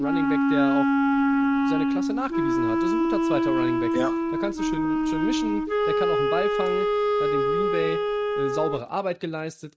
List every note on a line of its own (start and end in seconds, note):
0.00 2.26 C#4
2.29 4.53 E4
4.53 5.67 D#4
5.67 8.78 G#4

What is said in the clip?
Running Back, der auch seine Klasse nachgewiesen hat. Das ist ein guter zweiter Running Back. Ja. Da kannst du schön, schön mischen, der kann auch einen Ball fangen, er hat den Green Bay äh, saubere Arbeit geleistet.